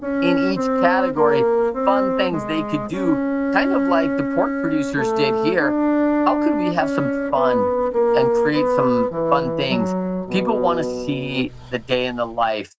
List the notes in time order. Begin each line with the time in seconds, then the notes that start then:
0.00 C#4
0.55 C4
1.14 A#3
1.72 C4
2.31 G#3
2.90 C#4
4.96 A3
5.57 D4
6.74 C#4
7.33 B3
7.92 A#3
8.52 B3
9.10 E3
9.68 F#3
10.26 B2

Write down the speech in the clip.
in each category, fun things they could do, kind of like the pork producers did here. How could we have some fun and create some fun things? People want to see the day in the life.